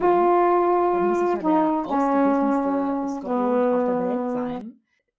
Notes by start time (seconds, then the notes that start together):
0.00 F4
1.40 D#4
1.85 C#4
3.23 B3